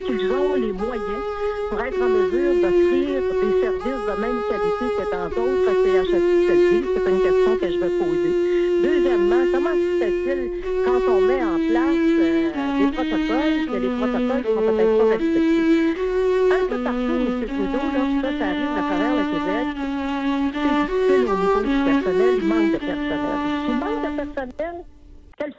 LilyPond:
\new Staff \with { instrumentName = "viola" } { \time 4/4 \tempo 4 = 79 fis'4 gis'4. fis'8 f'4 | fis'4 gis'2 fis'4 | f'4 fis'4 f'2~ | f'2 fis'4 e'4~ |
e'8 cis'8 dis'4 b4 a4 | e'4 fis'4 b4 cis'4 | d'2 cis'4 d'8 fis'8 | g'8 cis'8 fis'8 e'8 d'2 | }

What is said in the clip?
qu'ils ont les moyens pour être en mesure d'offrir des services de même qualité que dans d'autres CHSLD? C'est une question que je vais poser. Deuxièmement, comment se fait-il quand on met en place euh, des protocoles que les protocoles ne sont peut-être pas respectés? Un peu partout, M. Trudeau, là, puis ça, ça arrive à travers le Québec, c'est difficile au niveau du personnel, il manque de personnel. S'il manque de personnel, quelles